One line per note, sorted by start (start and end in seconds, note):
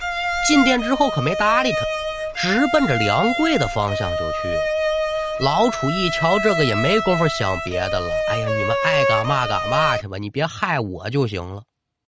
0.00 0.77 F5
0.78 2.32 D#5
2.35 3.87 F5
3.87 5.39 D#5
5.39 7.70 E5
7.71 8.47 D#5
8.47 9.23 C#5
9.24 10.01 D#5